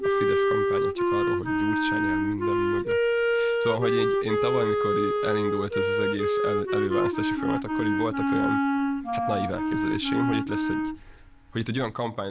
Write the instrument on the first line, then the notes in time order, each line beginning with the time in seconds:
clarinet
0.00 G4
0.94 F4
1.42 D#4
2.37 F4
2.84 A#4
3.78 G4
4.25 G#4
5.70 A#4
6.16 G#4
6.64 F#4
6.88 F4
7.12 D#4
7.36 C#4
7.64 D#4
8.09 C#4
9.03 A#3
9.53 D#4
10.00 C#4
10.45 D#4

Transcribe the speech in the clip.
a Fidesz kampánya, csak arról, hogy Gyurcsány áll minden mögött. Szóval, hogy így, én tavaly, mikor elindult ez az egész el, előválasztási folyamat, akkor így voltak olyan, hát naív elképzeléseim, hogy itt lesz egy, hogy itt egy olyan kampány